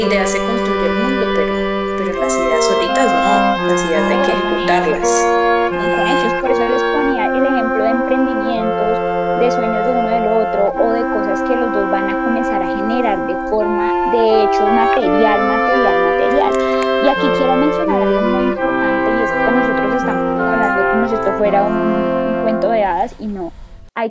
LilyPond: <<
  \new Staff \with { instrumentName = "flute" } { \time 4/4 \tempo 4 = 84 d''2. e''4 | f''4 gis''2 f''4 | gis''4 g''2. | f''2. g''4~ |
g''2. a''4 | g''4 f''2 e''4 | d''2 c''2 | ais'8 a'8 g'8 a'8 f'2 | }
  \new Staff \with { instrumentName = "oboe" } { \time 4/4 b'2. c''4~ | c''2. cis''4 | c''4 cis''4 c''2~ | c''1~ |
c''1~ | c''8 cis''8 d''2 c''4~ | c''4 b'4 g'2~ | g'8 f'4 e'8 c'2 | }
  \new Staff \with { instrumentName = "clarinet" } { \time 4/4 g'1 | c'4 f'2.~ | f'2. e'4 | a'2. e'4~ |
e'2. f'4 | g'4 a'4 g'2 | a'4 g'8 f'8 e'4 c'4~ | c'2 a2 | }
  \new Staff \with { instrumentName = "bassoon" } { \time 4/4 g2. c'8 ais8 | gis8 g8 f8 g8 gis8 f8 ais4 | f4 ais4 c'2 | f2. c'4~ |
c'2. f'4 | e'4 d'8 c'8 b4 c'4 | f4 g4 c4 e4 | f4 c4 f2 | }
>>